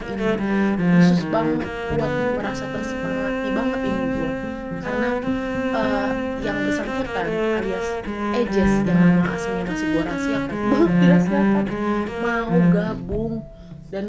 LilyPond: \new Staff \with { instrumentName = "cello" } { \time 4/4 \tempo 4 = 149 ais8 a8 g4 f4 dis4 | ais4 b4 c'2~ | c'1 | b4 c'2. |
d'4 c'8 ais8 a4 ais4 | gis4 g4 f4 ais4 | dis'4 cis'4 gis4 f4 | g4 gis4 ais4 f4 | }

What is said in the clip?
ini khusus banget gua merasa tersemangati banget ini gua. Karena eh, yang bersangkutan alias Ejes yang nama aslinya masih gua rahasiakan. Beuh, dirahasiakan. Mau gabung dan